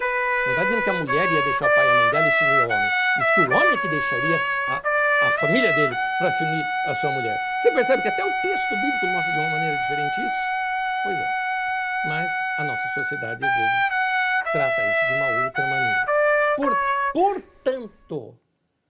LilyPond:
\new Staff \with { instrumentName = "trumpet" } { \time 4/4 \tempo 4 = 112 b'2 cis''4 d''4 | e''4 fis''4 e''8 d''8 cis''4~ | cis''4 d''4 e''4 fis''4~ | fis''1~ |
fis''1~ | fis''1~ | fis''4 g''4 fis''4 e''4~ | e''4 fis''4 d''4 cis''4 | }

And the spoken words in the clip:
Não está dizendo que a mulher ia deixar o pai e a mãe dela e se unir ao homem. Diz que o homem é que deixaria a, a família dele para se unir à sua mulher. Você percebe que até o texto bíblico mostra de uma maneira diferente isso? Pois é. Mas a nossa sociedade, às vezes, trata isso de uma outra maneira. Por, portanto,